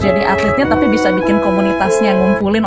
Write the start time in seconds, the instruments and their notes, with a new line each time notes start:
0.00 tuba C#4, trombone G#4, horn C#5, trumpet E5
0.60 tuba D#4, trombone F#4, horn B4, trumpet F#5
1.20 tuba E4, trombone E4, trumpet G#5
1.81 tuba A3, horn C5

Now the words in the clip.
jadi atletnya tapi bisa bikin komunitasnya ngumpulin